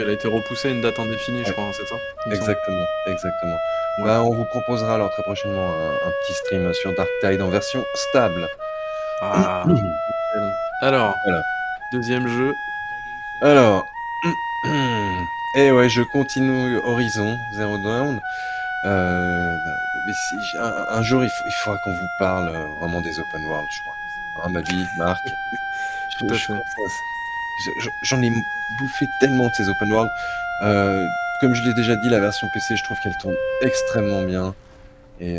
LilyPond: \new Staff \with { instrumentName = "clarinet" } { \time 4/4 \tempo 4 = 56 cis''2 dis''4 e''4 | dis''4 cis''4 b'4 cis''4 | dis''4 e''4 fis''4 gis''4~ | gis''4 ais''2 gis''4~ |
gis''4 fis''2 f''4~ | f''4 gis''2 g''4~ | g''4 ais''4 gis''4 g''4 | f''2 g''4 c''4 | }